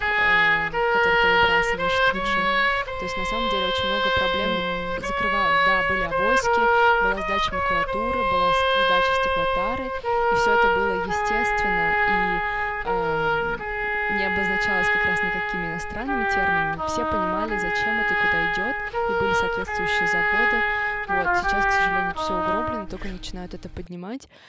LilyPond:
\new Staff \with { instrumentName = "oboe" } { \time 4/4 \tempo 4 = 84 gis'4 ais'4. c''8 cis''4 | c''2. cis''4~ | cis''8 c''8 ais'4 dis''8 cis''8 c''4~ | c''2 ais'4. gis'8~ |
gis'2 ais'4 gis'4~ | gis'2~ gis'8 g'4 dis'8~ | dis'8 gis'2 ais'4 gis'8~ | gis'4. g'16 f'16 g'4 dis'4 | }